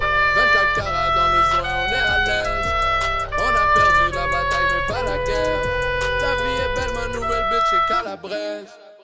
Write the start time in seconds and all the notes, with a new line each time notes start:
0.00 D5
0.84 E5
1.63 F#5
2.44 E5
3.31 D5
4.11 C#5
4.94 B4
7.20 E5